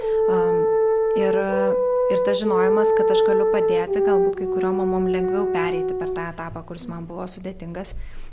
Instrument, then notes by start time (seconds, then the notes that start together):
horn
0.00 A4
1.48 B4
2.42 A4
3.86 G4
4.34 F#4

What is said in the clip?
Um, ir, ir tas žinojimas, kad aš galiu padėti, galbūt kai kuriuom mamom lengviau pereiti per tą etapą, kuris man buvo sudėtingas,